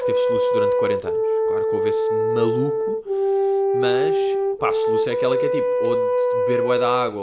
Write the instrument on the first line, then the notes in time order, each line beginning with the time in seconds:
horn
0.00 B4
1.03 A4
3.05 G4
4.59 A4
5.09 B4